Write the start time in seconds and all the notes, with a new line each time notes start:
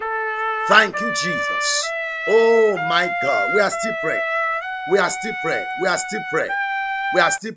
0.00 A4
0.92 D5
1.82 E5
2.75 F5
3.70 E5
4.61 F#5
6.47 G5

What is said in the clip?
Thank you, Jesus. Oh my God. We are still praying. We are still praying. We are still praying. We are still